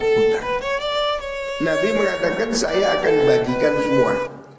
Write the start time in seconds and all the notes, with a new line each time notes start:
0.00 A4
0.41 B4
0.61 C#5
0.80 D5
1.20 C#5
2.68 D5
3.04 A4
3.47 B4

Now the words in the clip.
hutang. Nabi mengatakan saya akan bagikan semua.